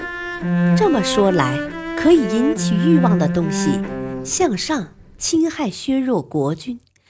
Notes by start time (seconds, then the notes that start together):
0.00 F4
0.42 F3
0.83 C4
1.26 D4
1.71 E4
2.15 A3
2.55 F3
3.40 G3
3.87 C3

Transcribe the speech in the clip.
这么说来，可以引起欲望的东西，向上侵害削弱国君，